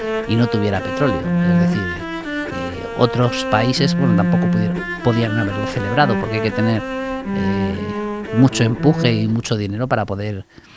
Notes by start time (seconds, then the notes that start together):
0.00 A3
0.24 A#3
0.79 C4
1.23 F3
1.74 F4
1.99 E4
2.24 D4
2.50 C4
2.73 A#3
3.23 C4
3.76 F3
4.78 F4
5.00 E4
5.25 D4
5.49 C4
5.76 B3
6.00 G3
6.24 A3
6.50 B3
6.76 C4
7.24 G3
7.75 G#3
8.26 A3
8.48 A2
8.78 E3